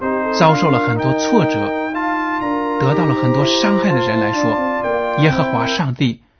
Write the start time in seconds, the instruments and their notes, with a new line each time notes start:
0.00 tuba C4, trombone D#4, horn G4, trumpet C5
0.23 horn A4
0.46 tuba D4, trombone F4, horn A#4, trumpet F5
0.94 trombone D#4, tuba D#4, trumpet G5
1.92 trombone F4, horn F5, trumpet A5
2.40 tuba D4, horn A#4, trumpet A#5
2.88 tuba D#4, trombone G4
3.14 horn C5
3.39 tuba E4
3.87 tuba F4, trombone F4, trumpet A5
4.10 tuba E4
4.32 tuba D4, horn D5
4.56 tuba C4
4.83 tuba A#3, trumpet G5
5.28 tuba C4, trombone E4, horn C5
5.55 horn A#4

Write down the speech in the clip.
遭受了很多挫折、得到了很多伤害的人来说，耶和华上帝